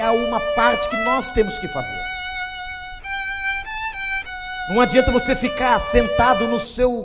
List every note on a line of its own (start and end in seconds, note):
0.00 0.90 D5
0.90 1.19 E5
1.19 3.01 F#5
3.03 3.64 G5
3.64 3.93 A5
3.93 4.23 G5
4.25 5.44 F#5
5.44 6.65 D5